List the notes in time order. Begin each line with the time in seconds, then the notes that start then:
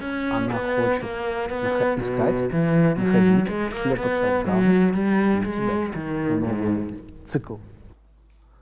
0.00 C#4
0.52 B3
1.00 A#3
1.49 B3
2.00 B2
2.51 E3
2.96 F#3
3.48 G#3
3.71 A#3
3.96 B3
4.45 F#3
4.93 G3
5.43 G#3
5.94 D#3
6.44 G#2